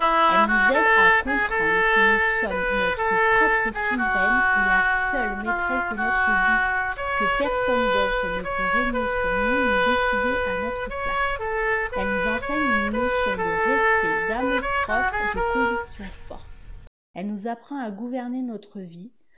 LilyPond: \new Staff \with { instrumentName = "oboe" } { \time 4/4 \tempo 4 = 121 e'4 fis'8 a'4 gis'8 a'4~ | a'4 b'4 a'4. gis'8 | fis'2. f'4 | fis'2 cis''4 b'4~ |
b'4 cis''4 b'2~ | b'2 cis''4 a'4 | b'4 cis''4 b'4 a'4~ | a'4 b'8 cis''8 fis'8 gis'8 ais'4 | }